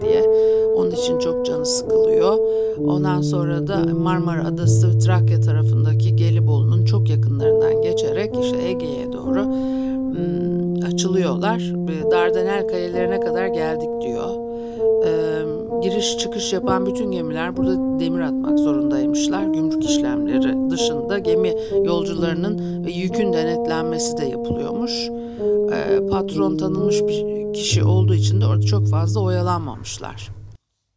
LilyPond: \new Staff \with { instrumentName = "tuba" } { \time 4/4 \tempo 4 = 65 a4 b4 a4 d4 | e4 a,2. | a4 b4 c'4 f4~ | f4 a4 ais2 |
a4 ais4 b4 c'4 | d'4 dis'8 d'8 c'8 ais8 a8 g8 | f4 ais2~ ais8 gis8 | g8 dis8 gis4 gis,2 | }